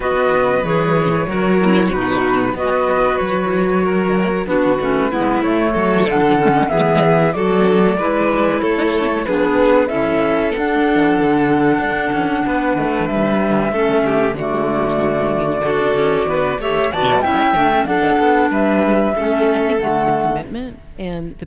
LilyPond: <<
  \new Staff \with { instrumentName = "flute" } { \time 4/4 \tempo 4 = 94 dis''4 cis''2 b'4 | dis''4 cis''2 b'4~ | b'8 cis''4 fis''4 e''4 d''8~ | d''4. cis''4 b'4 e''8~ |
e''8 fis''2.~ fis''8~ | fis''8 e''2 d''4.~ | d''2 e''8 a''8 g''4 | fis''4 e''2 fis''4 | }
  \new Staff \with { instrumentName = "violin" } { \time 4/4 b'2 ais'4 fis'4 | b'2 ais'4 fis'4 | e'4 a'4. gis'4 a'8~ | a'8 b'4 a'4 gis'4 a'8~ |
a'2.~ a'8 b'8~ | b'4. a'8 g'8 fis'4.~ | fis'8 a'4 b'8 cis''8 d''8 e''4 | a'4 b'4 a'2 | }
  \new Staff \with { instrumentName = "clarinet" } { \time 4/4 fis'4 gis'4 fis'8 e'8 dis'4 | fis'2. d'8 cis'8 | b8 a4 d'8 cis'8 b4 fis'8~ | fis'8 e'2 d'4 e'8~ |
e'8 d'2.~ d'8~ | d'4. cis'4 a4.~ | a8 fis'4. g'8 fis'8 e'8 d'16 cis'16 | d'2 cis'4 a4 | }
  \new Staff \with { instrumentName = "cello" } { \time 4/4 b4 e4 fis4 b,4 | b4 fis2 b8 a8 | gis8 a8 fis8 d4 e4 fis8~ | fis8 gis4 a4 b4 cis'8~ |
cis'8 d'4 d4 d'8 cis'8 b8 | a8 g4 a4 d4.~ | d8 d'8 cis'8 b8 a8 b8 cis'8 a8 | d'8 b8 g4 a4 d4 | }
>>